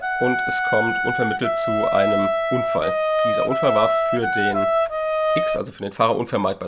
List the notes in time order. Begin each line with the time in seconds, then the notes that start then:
0.00 F#5
1.42 E5
2.79 D#5
3.48 E5
4.21 F#5
4.53 E5
4.88 D#5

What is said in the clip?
und es kommt unvermittelt zu einem Unfall. Dieser Unfall war für den X, also für den Fahrer, unvermeidbar.